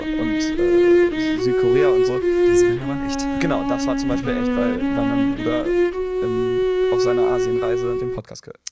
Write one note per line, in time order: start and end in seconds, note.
0.00 0.56 D#4
0.56 1.11 F4
1.11 1.37 D#4
1.37 2.21 F#4
2.21 2.77 F4
2.82 4.23 C#4
4.23 4.79 B3
4.79 5.35 C#4
5.37 5.64 D#4
5.64 5.92 F4
5.92 8.18 F#4